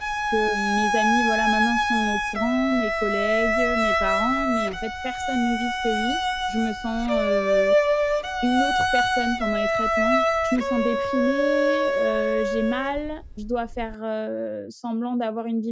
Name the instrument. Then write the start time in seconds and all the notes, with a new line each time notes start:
violin
0.00 G#5
2.35 E5
4.72 F#5
7.08 D5
8.22 F#5
9.40 E5
10.59 C#5